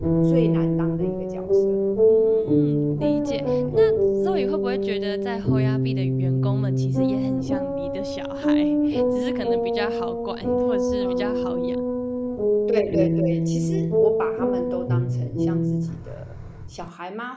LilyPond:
\new Staff \with { instrumentName = "tuba" } { \time 4/4 \tempo 4 = 121 e2 fis4 g4 | a4 d4 d'8 cis'8 b8 a8 | g2. c4~ | c2 c'4 cis'4~ |
cis'4 d'4 b4 ais4~ | ais4 b2.~ | b4 gis4 e2 | a4 b4 b,4 e4 | }